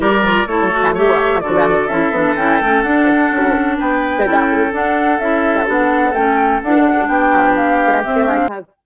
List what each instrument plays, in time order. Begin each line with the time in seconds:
0.00 bassoon G3, clarinet G4, oboe A#4, flute D5
0.23 clarinet F4
0.46 bassoon A3, clarinet E4, oboe A4, flute C#5
0.71 clarinet F#4
0.94 clarinet G4, oboe C#5, flute E5
1.40 bassoon D3, clarinet F#4, oboe A4, flute D5
1.87 bassoon C#4, clarinet E4, flute E5
2.10 bassoon B3, clarinet D4
2.36 bassoon C#4, clarinet E4, flute G5
2.60 bassoon A3, clarinet C#4
2.81 bassoon D4, clarinet D4, flute F#5
3.30 bassoon C#4
3.77 bassoon B3, oboe B4, flute G5
4.23 bassoon C#4, clarinet E4, oboe A4
4.72 bassoon D4, clarinet D4, flute F#5
5.19 bassoon C#4, clarinet E4, flute E5
5.65 bassoon B3, clarinet D4, flute F#5
6.13 bassoon A3, clarinet C#4, flute G5
6.62 clarinet D4, bassoon D4, flute F#5
7.07 bassoon B3, oboe G4, flute G5
7.55 flute F5
8.03 clarinet C4, bassoon C4, flute E5
8.26 clarinet D4, flute F5